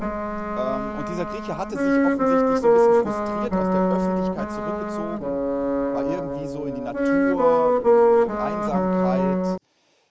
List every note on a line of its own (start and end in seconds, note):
0.00 1.73 G#3
1.73 2.17 C#4
2.17 2.61 C4
2.61 3.03 A#3
3.03 3.47 G#3
3.50 4.36 F#3
4.36 5.19 G#3
5.19 6.92 C#3
6.92 7.36 C#4
7.36 7.80 B3
7.83 8.26 A#3
8.27 8.70 G#3
8.71 9.58 F#3